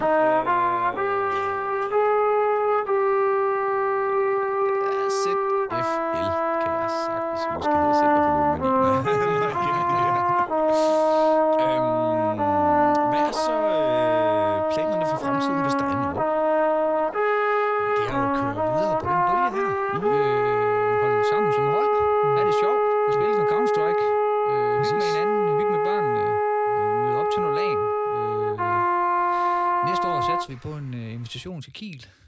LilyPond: \new Staff \with { instrumentName = "trombone" } { \time 4/4 \tempo 4 = 63 dis'8 f'8 g'4 gis'4 g'4~ | g'2 e'2 | d'4 c'8 gis'8 f'4 dis'4~ | dis'4 d'4 dis'2 |
cis'4 dis'4 gis'4 cis'8 dis'8 | f'8 g'8 gis'2.~ | gis'1~ | gis'2 f'2 | }